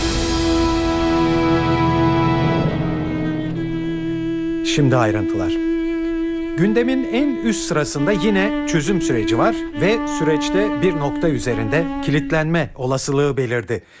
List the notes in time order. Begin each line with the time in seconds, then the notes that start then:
0.00 E4
2.66 D#4
3.55 E4
7.95 D4
8.84 E4
9.72 D4
11.47 C#4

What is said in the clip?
Şimdi ayrıntılar. Gündemin en üst sırasında yine çözüm süreci var ve süreçte bir nokta üzerinde kilitlenme olasılığı belirdi.